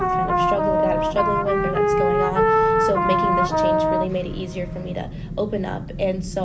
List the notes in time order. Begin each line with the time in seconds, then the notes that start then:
0.00 F#4
0.28 F4
0.56 D#4
1.16 F4
1.46 G4
1.74 G#4
2.34 A4
2.94 F4
3.50 D#4